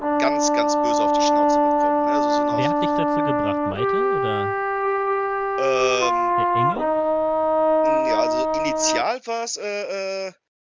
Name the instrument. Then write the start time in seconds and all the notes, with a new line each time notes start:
trombone
0.00 D4
3.76 G4
6.00 F4
6.78 D#4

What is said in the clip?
ganz, ganz böse auf die Schnauze bekommen. Ne? Also so nach, Wer hat dich dazu gebracht? Maite oder ähm, der Engel? Ja, also initial war es, äh, äh,